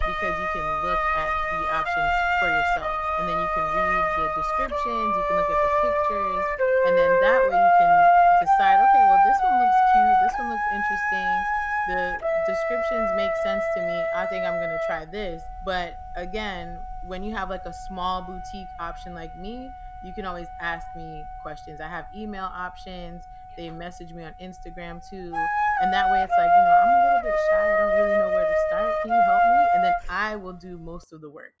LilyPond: \new Staff \with { instrumentName = "flute" } { \time 4/4 \tempo 4 = 64 dis''2 f''4 dis''4~ | dis''4 d''2 c''4 | f''4 g''4 fis''4 gis''4~ | gis''4 e''2. |
fis''1~ | fis''1~ | fis''2. gis''8 fis''8 | f''4 dis''2 f''4 | }